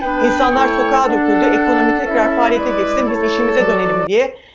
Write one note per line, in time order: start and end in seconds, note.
0.00 0.52 B3
0.00 0.52 D4
0.00 0.50 B4
0.00 1.02 G5
0.50 1.03 A3
0.50 1.03 E4
0.50 1.01 C#5
1.01 2.03 D4
1.01 2.06 D4
1.01 2.53 A4
1.01 2.06 F#5
2.03 2.53 C#4
2.03 3.58 E4
2.03 2.57 E5
2.53 3.05 G#3
2.53 3.04 B4
2.53 3.07 D5
3.05 3.58 A3
3.05 4.07 A4
3.05 3.58 C#5
3.58 4.07 F#3
3.58 4.07 F#4
3.58 4.07 D5